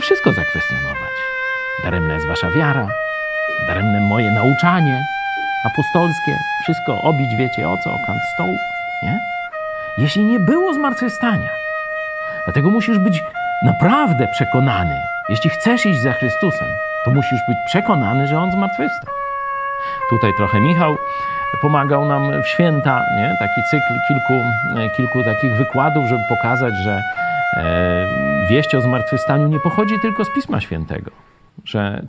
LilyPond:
\new Staff \with { instrumentName = "trumpet" } { \time 4/4 \tempo 4 = 63 d''4 c''4 ais'4 dis''4 | f''4 g''4 gis''4 f''4~ | f''2 dis''2~ | dis''2 f''2 |
dis''2 f''2 | cis''4 c''4 cis''4 dis''4 | f''2 dis''4 f''4 | fis''8 f''8 dis''2 cis''4 | }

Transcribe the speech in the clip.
wszystko zakwestionować. Daremna jest wasza wiara, daremne moje nauczanie apostolskie, wszystko obić, wiecie o co, o kant stołu, nie? Jeśli nie było zmartwychwstania, dlatego musisz być naprawdę przekonany, jeśli chcesz iść za Chrystusem, to musisz być przekonany, że On zmartwychwstał. Tutaj trochę Michał pomagał nam w święta, nie? taki cykl kilku, kilku takich wykładów, żeby pokazać, że e, wieść o zmartwychwstaniu nie pochodzi tylko z Pisma Świętego, że